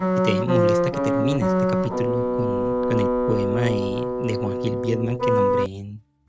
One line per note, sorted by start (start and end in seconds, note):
0.00 0.45 F#3
0.46 0.91 F3
0.91 1.38 C#3
1.40 1.87 F#3
1.89 5.18 B2
5.18 5.66 B3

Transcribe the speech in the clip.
si te molesta que termine este capítulo con, con el poema de, de, Juan Gil Biedman que nombré en,